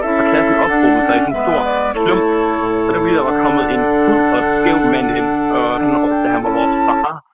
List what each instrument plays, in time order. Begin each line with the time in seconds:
0.00 bassoon C#4, clarinet E4, oboe A4, flute E5
0.64 clarinet D4, bassoon D4, flute F#5
1.00 clarinet C#4
1.29 bassoon G#3, clarinet B3, oboe B4, flute E5
1.64 flute D5
1.92 bassoon A3, clarinet E4, oboe A4, flute C#5
2.59 bassoon A2
3.23 bassoon D3, clarinet D4, flute F#5
5.77 bassoon D4
6.10 flute G5
6.41 bassoon C#4, clarinet E4, flute A5